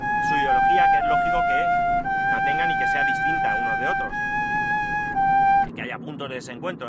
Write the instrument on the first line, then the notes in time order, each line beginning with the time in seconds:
flute
0.00 G#5
0.48 G5
0.99 F5
2.03 G5
4.09 G#5
5.13 G5